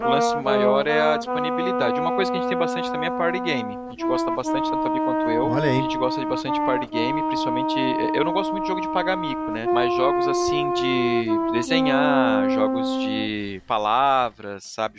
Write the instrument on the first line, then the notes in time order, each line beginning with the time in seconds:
saxophone
0.00 A#3
0.43 G#3
0.85 A#3
1.25 B3
3.96 E4
4.41 D#4
6.43 D4
6.88 D#4
9.60 F4
11.24 E4
11.65 C4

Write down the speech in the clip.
O lance maior é a disponibilidade. Uma coisa que a gente tem bastante também é party game. A gente gosta bastante, tanto a Bi quanto eu. Olha aí. A gente gosta de bastante party game, principalmente. É, eu não gosto muito de jogo de pagar mico, né? Mas jogos assim de desenhar, jogos de palavras, sabe?